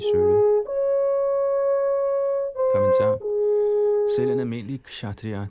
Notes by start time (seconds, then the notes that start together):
0.00 G#4
0.65 C#5
2.55 C5
3.20 G#4